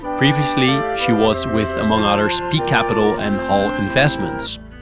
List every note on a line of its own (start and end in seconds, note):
0.00 0.64 B3
0.00 0.63 D4
0.00 1.31 D5
0.00 0.66 G5
0.63 0.97 A3
0.63 1.91 G4
0.63 1.27 F5
0.98 1.30 B3
1.27 1.91 C4
1.27 2.57 C5
1.27 1.91 E5
1.91 2.55 F3
1.91 3.51 F4
1.91 2.55 A5
2.56 3.20 A#3
2.56 3.20 D5
2.56 2.88 G5
2.88 3.04 A5
3.04 3.17 A#5
3.17 3.83 C4
3.17 4.16 C5
3.17 4.44 G5
3.51 3.83 D4
3.83 4.47 C3
3.83 4.47 E4
4.16 4.47 A#4